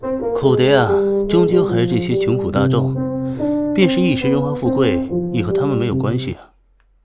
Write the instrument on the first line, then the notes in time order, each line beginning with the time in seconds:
tuba
0.02 C4
0.21 A#3
0.41 G#3
0.87 G3
1.27 G#3
1.51 G3
1.68 F3
2.10 G3
2.54 C3
2.95 C4
3.39 D4
3.80 C4
4.20 B3
4.64 C4
5.10 F3
5.48 G3
5.90 C3